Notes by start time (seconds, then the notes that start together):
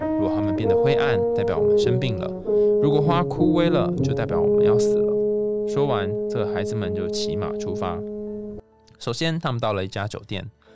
0.00 D#4
0.63 A#3
1.54 G#3
1.83 F#3
2.45 G#3
3.05 C#3
3.37 D#3
3.65 F3
3.98 C#3
4.28 G#3